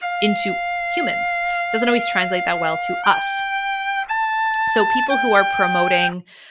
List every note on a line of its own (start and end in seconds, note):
0.01 3.03 F5
3.03 4.05 G5
4.08 5.09 A5
5.09 6.11 G5